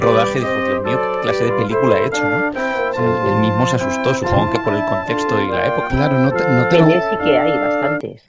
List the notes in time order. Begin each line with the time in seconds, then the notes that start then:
0.00 G3 G4 B4 D5
0.41 C4 C5 D#5
0.83 F#3 A4 D5
1.25 G3 G4 B4
1.49 F4
1.70 A3 E4 C5
2.09 D4 A4 F5
2.53 C4 E4 C5 G5
2.75 A#3
2.92 A3 F4 A5
3.21 G3
3.38 F3
3.78 C4 E4 G5
4.21 F4 A5
4.44 E4
4.64 D4 E4 E5
4.86 C#4
5.05 D4 F4 A4
5.27 C4
5.47 A#3 D5 G5
5.89 C4 E4 C5
6.30 F3 A4 F5
6.75 C#4 E5 A5
7.18 D4 D5 F5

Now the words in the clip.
rodaje dijo, Dios mío, qué clase de película he hecho, ¿no? O sea, mm. él mismo se asustó, supongo que por el contexto y la época. Claro, no te, no te lo... sí que hay bastantes.